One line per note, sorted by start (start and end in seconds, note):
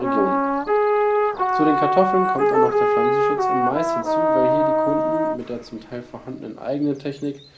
0.00 0.66 C#4
0.66 1.34 G#4
1.38 2.38 F#4
2.38 2.53 G#4
2.53 2.70 A4
2.71 3.37 G#4
3.37 3.71 F#4
3.74 4.04 E4
4.04 5.39 D#4